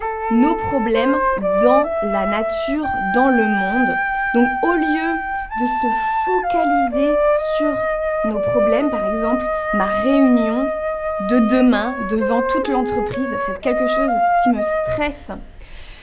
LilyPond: \new Staff \with { instrumentName = "flute" } { \time 4/4 \tempo 4 = 128 a'2 c''4 d''4 | e''2 g''2~ | g''2.~ g''8. a''16~ | a''4.~ a''16 f''4 d''4 dis''16~ |
dis''4.~ dis''16 d''4 dis''4~ dis''16~ | dis''1~ | dis''4 cis''4 c''4 gis'4 | cis''4 dis''4 f''4 dis''4 | }